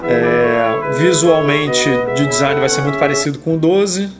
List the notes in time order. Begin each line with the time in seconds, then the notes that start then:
0.00 E3 B3 G#4 E5
0.22 E4 D5
0.40 A3 A4 C#5
0.81 G#3 B4
1.21 A3 A4 C#5
1.43 G#4
1.62 B3 F#4 D#5
2.05 G#3 G#4 E5
2.23 C#4 E4
2.43 A3 A4 F#5
2.66 B3 C#4
2.87 C#4 G#4 E5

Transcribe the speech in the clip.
É, visualmente, de design vai ser muito parecido com o 12.